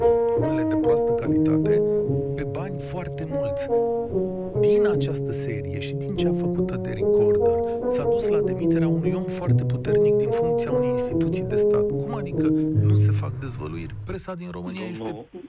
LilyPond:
\new Staff \with { instrumentName = "tuba" } { \time 4/4 \tempo 4 = 146 ais4 dis'4 ais4 dis4 | gis4 cis2. | cis'4 ais4 fis4 gis4 | cis2. f4 |
fis4 gis4 ais4 b8 ais8 | gis8 fis8 e4 fis4 b,4 | gis4 ais4 b4 e8 fis8 | gis4 cis4 dis4 gis,4 | }